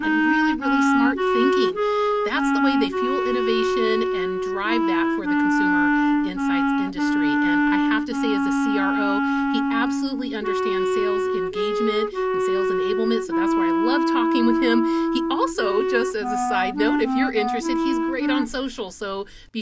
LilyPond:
\new Staff \with { instrumentName = "clarinet" } { \time 4/4 \tempo 4 = 104 dis'4 cis'4 fis'4 gis'4 | cis'4 fis'2. | e'4 d'2 cis'4 | d'2 cis'2~ |
cis'2 fis'2 | gis'4 fis'2 e'4~ | e'2. fis'4 | b4 d'8 c'8 b8 e'4 d'8 | }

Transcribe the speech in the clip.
and really, really smart thinking. That's the way they fuel innovation and drive that for the consumer insights industry. And I have to say, as a CRO, he absolutely understands sales engagement and sales enablement. So that's where I love talking with him. He also, just as a side note, if you're interested, he's great on social. So be